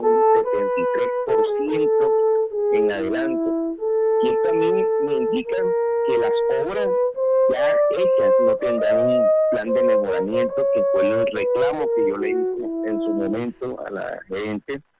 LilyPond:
\new Staff \with { instrumentName = "horn" } { \time 4/4 \tempo 4 = 143 a'4 b'2 a'8 gis'8 | a'2 gis'4 e'4~ | e'4 a'2.~ | a'4 ais'2. |
b'4 c''4 d''4 c''4~ | c''8 d''8 dis''2 c''4 | ais'8 c''8 cis''2 b'4 | ais'4 fis'4 e'2 | }